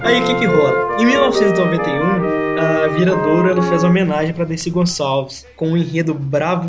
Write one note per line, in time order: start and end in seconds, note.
0.00 0.46 F3
0.00 0.47 C4
0.00 0.45 A4
0.00 0.88 F5
0.45 0.87 A3
0.45 1.32 F4
0.45 0.86 C5
0.86 1.09 A#3
0.86 3.05 A#4
0.86 1.32 D5
1.11 1.33 G#3
1.32 1.77 G3
1.32 1.75 G4
1.32 1.77 D#5
1.75 2.21 A#3
1.75 1.97 G#4
1.75 2.21 D5
2.00 2.18 F4
2.18 3.07 D#3
2.18 3.05 G4
2.18 3.09 D#5
3.07 3.51 G#3
3.07 3.52 D#4
3.07 3.99 G#4
3.07 3.54 C5
3.51 3.95 F3
3.51 3.96 C#4
3.51 3.98 C#5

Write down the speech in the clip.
Aí o que que rola? Em 1991, a Viradouro ela fez uma homenagem pra Dercy Gonçalves com um enredo bravo,